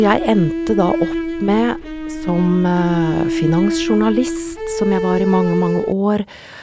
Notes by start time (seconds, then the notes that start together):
0.00 E4
1.83 D#4
2.74 E4
4.56 A4